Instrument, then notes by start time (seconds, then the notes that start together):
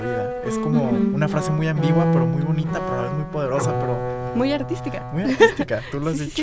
double bass
0.00 B3
0.44 A3
0.87 G3
1.34 F#3
1.77 E3
2.67 F#3
3.61 B2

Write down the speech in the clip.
vida. Es como una frase muy ambigua, pero muy bonita, pero a la vez muy poderosa, pero... Muy artística. Muy artística, tú lo has dicho.